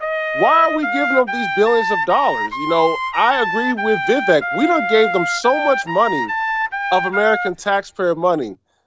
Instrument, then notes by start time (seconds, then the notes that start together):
trumpet
0.00 D#5
0.81 F5
1.26 G5
1.65 A5
2.08 A#5
2.51 C6
3.13 A#5
3.32 A5
3.76 G5
4.40 F5
5.43 G5
5.86 A#5
6.27 A5
6.71 G5
7.12 F5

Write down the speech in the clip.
why are we giving them these billions of dollars? You know, I agree with Vivek. We don't gave them so much money of American taxpayer money.